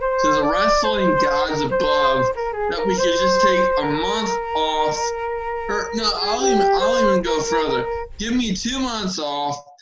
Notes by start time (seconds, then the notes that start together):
0.00 C5
0.42 D5
0.83 C5
1.47 A#4
1.70 C5
2.35 A#4
2.52 G#4
2.77 A#4
2.97 C5
3.81 A#4
6.17 G#4
6.39 G4
6.79 C5
7.24 A#4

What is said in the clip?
to the wrestling gods above, that we could just take a month off. Or no, I'll even I'll even go further. Give me two months off.